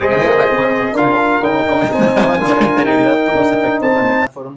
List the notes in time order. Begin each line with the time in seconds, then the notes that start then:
0.00 G#3 G#4 C5 D#5
0.24 A#3
0.50 C4
0.92 D4 F4 A#4 F5
1.41 D#4 G5
1.65 D4
1.91 C4 C5 G#5
2.38 D4 F4 A#4
2.84 D#4 G5
3.34 D4
3.81 C4 C5 A5